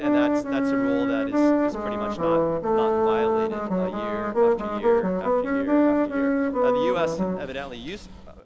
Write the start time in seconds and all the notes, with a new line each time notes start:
0.00 D4
0.42 C#4
1.30 D4
1.72 G#3
2.16 E3
2.62 A3
3.49 G#3
3.69 F#3
3.91 G#3
4.33 A#3
4.58 G#3
4.81 A#3
5.02 F#3
5.22 B3
5.42 C#4
5.66 D4
6.08 C#4
6.52 B3
6.95 E3
7.16 F#3